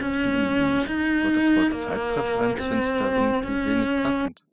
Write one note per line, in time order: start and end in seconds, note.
0.00 0.86 C#4
0.86 1.71 D#4
1.71 2.57 A#3
2.58 3.43 C4
3.43 4.28 C#4